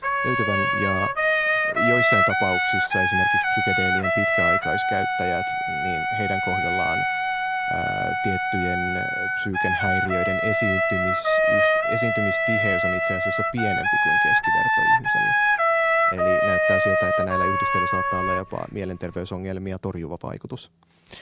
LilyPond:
\new Staff \with { instrumentName = "trumpet" } { \time 4/4 \tempo 4 = 104 cis''2 dis''4 e''4 | fis''4 gis''4 fis''4 e''4 | fis''1~ | fis''1~ |
fis''8 gis''8 fis''8 e''2 dis''8~ | dis''8 e''2. fis''8 | gis''4 a''4 gis''4 e''4 | dis''2 cis''2 | }